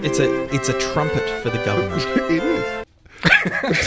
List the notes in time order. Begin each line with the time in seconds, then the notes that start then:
0.00 C3 E4 G4 C5
0.45 C4 G4 C5 E5
0.94 B3 A4 F#5
1.19 A3
1.42 B3 G4 D5 G5
1.89 C4 C5 E5
2.35 B3 A4 F5
2.61 A3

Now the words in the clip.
It's a. It's a trumpet for the government. it- it is.